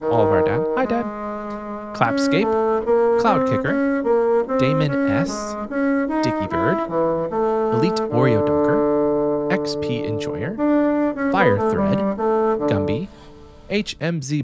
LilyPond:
\new Staff \with { instrumentName = "bassoon" } { \time 4/4 \tempo 4 = 148 dis2 gis2~ | gis4 cis'4 a4 ais4 | c'4 cis'4 ais4 c'4 | cis'4 gis4 cis'4 dis'4 |
e'4 e4 a2 | d1~ | d2 d'4. cis'8 | b8 a8 g4 a4 d4 | }